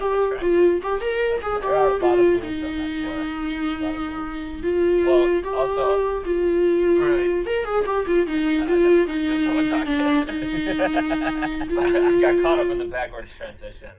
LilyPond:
\new Staff \with { instrumentName = "viola" } { \time 4/4 \tempo 4 = 149 g'4 f'4 g'8 ais'4 gis'8 | g'4 f'4 dis'2~ | dis'2.~ dis'8 f'8~ | f'4. g'2 f'8~ |
f'2~ f'8 ais'8 gis'8 g'8 | f'8 dis'4 f'4 dis'4.~ | dis'8 d'4 dis'2~ dis'8~ | dis'4 f'2. | }